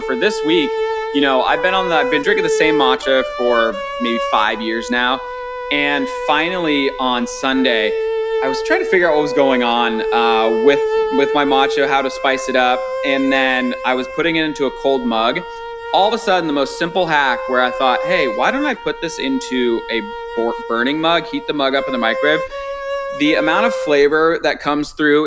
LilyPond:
\new Staff \with { instrumentName = "violin" } { \time 4/4 \tempo 4 = 80 a'2 b'4 a'4 | d''4 cis''4 b'2~ | b'2 a'2 | b'4 a'2. |
c''2. ais'4~ | ais'2. c''4~ | c''4 ais'2.~ | ais'4 c''4 cis''4 c''4 | }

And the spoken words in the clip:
for this week, you know I've been on the I've been drinking the same matcha for maybe five years now, and finally on Sunday. I was trying to figure out what was going on uh, with with my matcha, how to spice it up, and then I was putting it into a cold mug. All of a sudden, the most simple hack where I thought, "Hey, why don't I put this into a burning mug, heat the mug up in the microwave, the amount of flavor that comes through